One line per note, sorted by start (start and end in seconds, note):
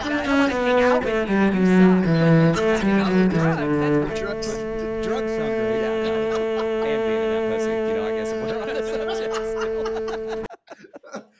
0.02 0.25 D4
0.25 0.50 C#4
0.50 1.01 B3
1.04 1.27 A3
1.27 1.52 G3
1.52 2.03 F#3
2.05 2.55 E3
2.55 2.80 A3
2.81 3.05 G3
3.05 3.31 F#3
3.32 3.56 E3
3.56 4.07 D3
4.08 10.44 A3